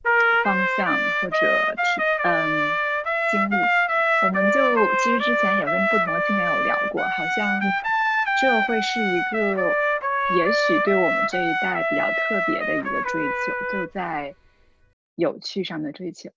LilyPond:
\new Staff \with { instrumentName = "trumpet" } { \time 4/4 \tempo 4 = 138 ais'4 c''4 d''4 dis''4 | f''8 dis''8 d''2 e''4 | f''4 e''4 d''4 c''4 | d''4 e''4 d''2 |
fis''4. g''8 a''4 g''4 | fis''4. e''8 d''4 cis''4 | d''4 e''4 fis''4 e''4~ | e''4 dis''8 cis''8 b'2 | }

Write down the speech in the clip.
方向或者体嗯经历。我们就其实之前也跟不同的青年有聊过，好像这会是一个也许对我们这一代比较特别的一个追求，就在有趣上的追求。